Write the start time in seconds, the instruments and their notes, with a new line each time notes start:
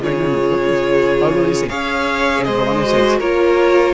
0.00 cello C#3, viola F4, violin G#4 C#5
1.68 cello C#4, viola G#4, violin C#5 F5
2.43 cello G#3, violin C5 D#5
2.84 viola F#4
3.18 cello A#3, viola F4, violin A#4 C#5